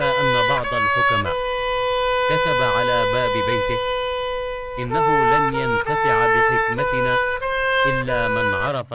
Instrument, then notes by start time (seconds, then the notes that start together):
oboe
0.00 B4
0.63 C#5
1.24 B4
4.90 A4
5.52 A#4
5.84 A4
6.77 B4
7.40 C5
8.07 B4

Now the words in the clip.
أن بعض الحكماء كتب على باب بيته إنه لن ينتفع بحكمتنا إلا من عرف